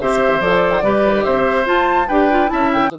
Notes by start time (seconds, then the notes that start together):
0.00 C4 G4 C5 E5
0.40 F3 A4 D5
0.82 G3 G4 B4
1.24 C4 C5 E5
1.64 F4 A5
2.08 D4 G4 B4 G5
2.30 F4
2.46 C#4 E4 A5
2.52 E5
2.73 G5